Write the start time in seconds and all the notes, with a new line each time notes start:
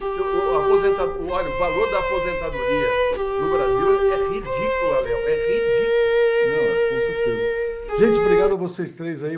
0.00 G4
1.28 C5
2.52 B4
3.16 G4
4.45 C5
5.04 A#4
7.89 G#4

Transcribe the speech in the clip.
o, aposentado, olha, o valor da aposentadoria no Brasil é, é ridícula, Léo, é ridícula. Não, é, com certeza. Gente, obrigado a vocês três aí.